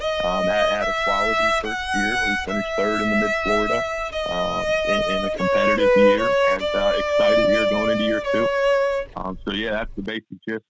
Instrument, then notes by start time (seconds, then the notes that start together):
violin
0.00 D#5
0.81 E5
1.64 F#5
2.48 E5
4.12 D#5
5.38 C#5
5.78 B4
6.17 C#5
6.59 D5
8.23 C#5